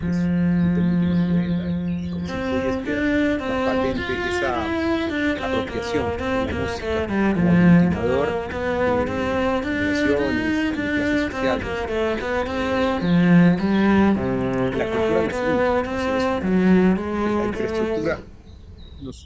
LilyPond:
\new Staff \with { instrumentName = "cello" } { \time 4/4 \tempo 4 = 106 f1 | c'4 d'4 c'4 f'4 | e'4 d'8 c'8 ais4 c'8 ais8 | a8 g8 f4 ais4 b4 |
c'4 d'4 dis'4 d'4 | c'8 ais8 a8 b8 c'4 f4 | g4 c4 a4 b4 | c'4 fis4 gis4 a4 | }